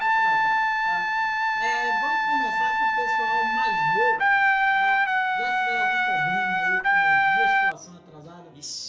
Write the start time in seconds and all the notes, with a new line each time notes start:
0.00 A5
4.19 G5
5.06 F#5
6.83 G5